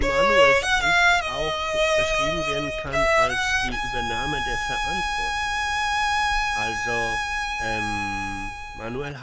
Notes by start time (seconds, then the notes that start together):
0.02 C#5
0.62 F#5
0.80 F5
1.21 D#5
2.92 E5
3.29 F#5
3.71 G#5